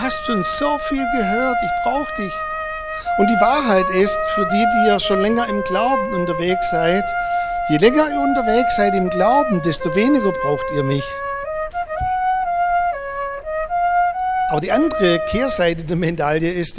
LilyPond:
\new Staff \with { instrumentName = "flute" } { \time 4/4 \tempo 4 = 123 dis''2 f''2 | dis''2~ dis''16 f''4 cis''8.~ | cis''16 dis''4 f''4 dis''8 cis''8 c''8.~ | c''4~ c''16 f''2~ f''8. |
dis''8 f''2 dis''4 cis''8 | c''2~ c''8 cis''4 dis''8 | f''16 dis''16 fis''4 f''4 cis''4 dis''8 | f''4 fis''4 dis''2 | }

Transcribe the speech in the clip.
hast schon so viel gehört, ich brauche dich. Und die Wahrheit ist, für die, die ja schon länger im Glauben unterwegs seid, Je länger ihr unterwegs seid im Glauben, desto weniger braucht ihr mich. Aber die andere Kehrseite der Medaille ist,